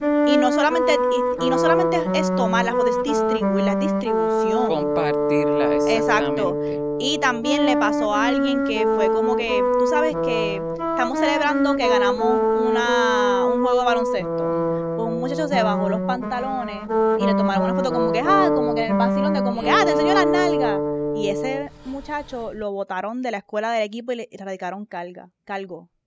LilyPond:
\new Staff \with { instrumentName = "bassoon" } { \time 4/4 \tempo 4 = 89 d'4 b4 e4 fis4 | b8 a8 g4 a4 d4~ | d2. d'4 | cis'4 a4 b4 e4 |
e'8 dis'8 cis'8 b8 a4 b4~ | b4 e2 fis4 | gis4 a8 g8 fis8 e8 d4 | g4 d2. | }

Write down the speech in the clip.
y no solamente y, y no solamente es tomar las fotos, es distribuir, la distribución. Compartirla, Exacto. exactamente. y también le pasó a alguien que fue como que, tú sabes que estamos celebrando que ganamos una un juego de baloncesto. Pues un muchacho se bajó los pantalones y le tomaron una foto como que, ah, como que en el vacilón de como que, ah, te enseño las nalgas. Y ese muchacho lo botaron de la escuela del equipo y le radicaron carga, cargo